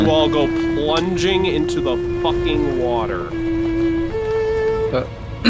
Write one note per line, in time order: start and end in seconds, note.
0.00 0.82 E4
0.83 3.30 F4
3.30 4.10 E4
4.10 4.92 A4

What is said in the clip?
you all go plunging into the fucking water. But